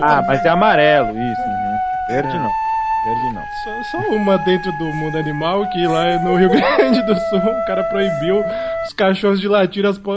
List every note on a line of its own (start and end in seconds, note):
0.00 1.11 F5
1.12 2.21 F#5
2.21 3.32 A5
3.33 5.55 G#5
5.56 6.67 F#5
6.67 8.89 E5